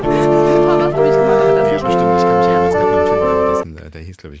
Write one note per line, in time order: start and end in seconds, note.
0.00 0.92 D3
0.00 0.91 A3
0.00 0.93 F4
0.00 0.91 D5
0.91 1.83 G3
0.91 1.79 A#3
0.91 1.84 G4
0.91 1.82 E5
1.79 2.74 F3
1.79 2.70 C4
1.79 3.63 A4
1.79 2.72 F5
2.72 3.63 F#3
2.72 3.18 D4
2.72 3.63 D5
3.19 3.63 C4